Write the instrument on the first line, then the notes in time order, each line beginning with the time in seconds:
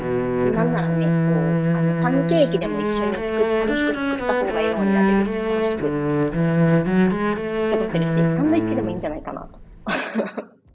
cello
0.00 B2
0.55 E3
2.61 G#3
3.15 A3
3.68 D4
3.94 C#4
4.19 B3
4.50 A3
4.76 G3
5.26 A3
5.80 D3
6.33 E3
6.85 F#3
7.11 G#3
7.36 A3
7.92 E3
8.43 A2